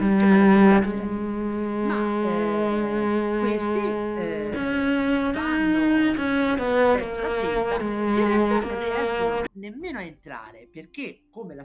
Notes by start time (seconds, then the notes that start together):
0.00 G3
0.83 G#3
4.55 C#4
5.33 D#4
6.17 C#4
6.58 B3
6.99 A#3
7.80 G#3
8.62 A#3